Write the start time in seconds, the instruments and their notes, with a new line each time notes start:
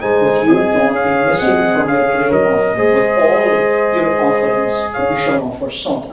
0.00 tuba G#3, trombone D#4, horn C5, trumpet G#5
0.47 tuba C4, trombone G#4, horn D#5
0.92 tuba C#4, horn C#5, trumpet F5
1.38 tuba C4, horn D#5, trumpet F#5
1.85 tuba C#4, horn C#5, trumpet F5
2.30 tuba F#3, trombone A#4, trumpet D#5
2.76 tuba G#3, trombone G#4, horn C5
4.93 tuba C#4, horn C#5, trumpet F5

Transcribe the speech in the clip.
with your God be missing from your grain offering. With all your offerings, you shall offer salt.